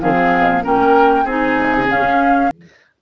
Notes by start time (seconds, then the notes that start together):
0.00 F3 C4 G#4 F5
0.62 A#3 C#4 A#4 G5
1.24 C4 D#4 G#4 G#5
1.88 C#4 F5